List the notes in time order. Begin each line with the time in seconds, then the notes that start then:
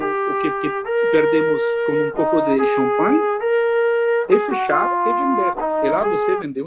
0.00 G4
0.85 A#4
2.16 D#4
2.58 G#4
3.40 A#4
4.31 G#4
4.50 F#4
4.69 F4
5.59 D#4
6.02 G#4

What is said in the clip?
o que, que perdemos com um pouco de champanhe e fechar e vender. E lá você vendeu